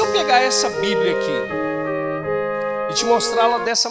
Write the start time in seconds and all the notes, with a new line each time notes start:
0.00 G#3 G#4 C5 D#5
0.72 G3 A#4
1.09 C5
1.48 D#3 G#4 C#5
1.85 G4
2.22 G#3 G#4 C5
2.96 A#3 A#4 C#5
3.35 G4
3.55 F4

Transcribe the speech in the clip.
eu pegar essa Bíblia aqui e te mostrá-la dessa